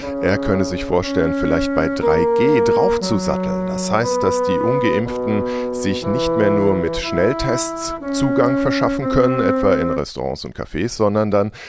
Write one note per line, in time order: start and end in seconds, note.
0.00 1.00 C#3
1.00 2.00 C#4
2.00 3.00 A#3
3.00 4.00 F#3
4.01 5.01 B3
5.03 6.01 B2
6.01 7.01 E3
7.01 8.00 E4
8.00 9.00 C#4
9.00 9.99 C4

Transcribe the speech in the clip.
er könne sich vorstellen, vielleicht bei 3G draufzusatteln. Das heißt, dass die ungeimpften sich nicht mehr nur mit Schnelltests Zugang verschaffen können, etwa in Restaurants und Cafés, sondern dann